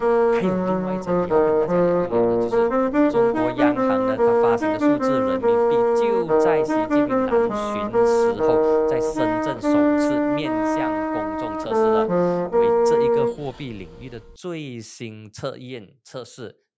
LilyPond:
\new Staff \with { instrumentName = "bassoon" } { \time 4/4 \tempo 4 = 144 ais4 fis4. f8 dis4 | f4 ais,4 ais8 c'8 d'8 ais8 | dis'8 d'8 c'4 ais4 dis'8 d'8 | c'4 ais2 dis4 |
dis'8 d'8 c'8 ais8 gis4 ais4 | dis2 dis'4 d'4~ | d'4 dis'2. | a4 f4 ais2 | }